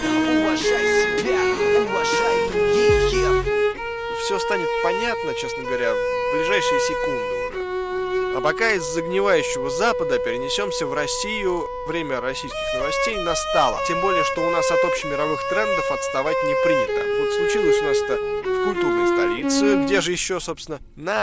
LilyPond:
\new Staff \with { instrumentName = "violin" } { \time 4/4 \tempo 4 = 96 dis'4 gis'4 fis'8 gis'8 ais'4 | gis'4 fis'8 gis'8 ais'2~ | ais'4 b'2. | fis'2 b'2~ |
b'1 | dis''8 cis''8 dis''4 cis''4 c''4 | cis''2 c''4 gis'4~ | gis'4. fis'8 f'4 cis'4 | }